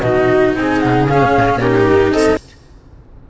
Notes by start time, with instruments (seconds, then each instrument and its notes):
0.00 double bass B2, cello D#4, viola F#4, flute D#5
0.54 double bass C4, viola G#4, flute G#5
0.79 flute F#5
1.07 cello C#4, double bass C#4, flute F5
1.59 cello D#4, viola G4, flute A#4
1.87 double bass D#4
2.11 double bass C4, viola A4, flute D#5